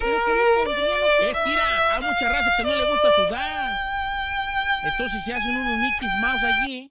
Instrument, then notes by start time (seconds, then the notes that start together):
violin
0.00 A#4
0.65 D5
1.33 E5
2.01 F5
2.63 D5
3.34 G5
5.33 G#5
6.01 G5